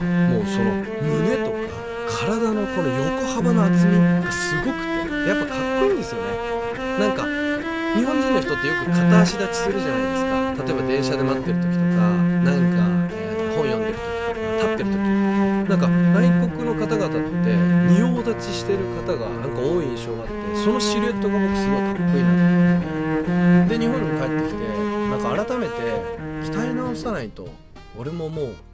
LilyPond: \new Staff \with { instrumentName = "cello" } { \time 4/4 \tempo 4 = 71 f8 g8 a4 ais4 c'4 | f4 f'8 e'8 d'8 c'8 ais4 | c'8 d'8 e'8 c'8 f'8 f8 ais8 c'8~ | c'8 c4 f2 a8~ |
a8 ais8 a8 g4 f4 dis8~ | dis8 f4 ais,2~ ais,8 | gis4 g4 f4 dis8 f8 | dis4 gis4 ais4 dis4 | }